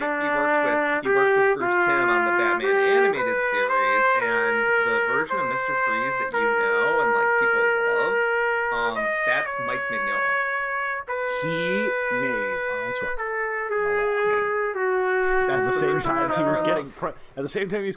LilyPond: \new Staff \with { instrumentName = "trumpet" } { \time 4/4 \tempo 4 = 114 d'2 g'4 f'4~ | f'4 g'4 b'4 c''4 | ais'2 c''2 | ais'1~ |
ais'4 dis''4 cis''2~ | cis''4 b'2.~ | b'4 a'4 gis'2 | fis'2~ fis'8 e'8 dis'4 | }